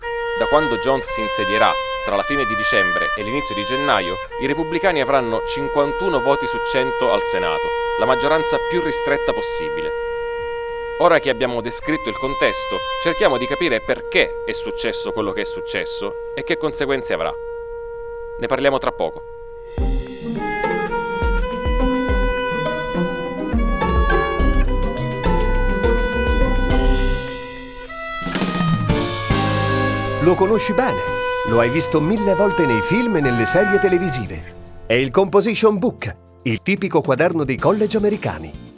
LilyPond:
\new Staff \with { instrumentName = "oboe" } { \time 4/4 \tempo 4 = 56 ais'4 c''4 d''4 c''4 | ais'1~ | ais'2. c''4~ | c''4 ais'2.~ |
ais'2. gis'8 ais'8 | b'2 cis''4 b'4~ | b'2 e''8 dis''8 cis''4~ | cis''8 b'4. ais'4 fis'4 | }